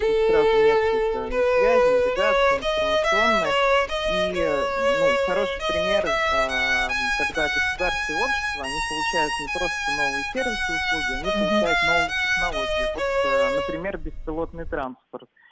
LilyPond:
\new Staff \with { instrumentName = "violin" } { \time 4/4 \tempo 4 = 139 a'2. b'4~ | b'4 cis''4 dis''4 e''4 | cis''4 dis''4 cis''2~ | cis''4 dis''4 e''4 fis''4 |
gis''4 fis''4 gis''2 | ais''2 gis''2 | fis''2 dis''4 f''4 | fis''4 dis''4 cis''2 | }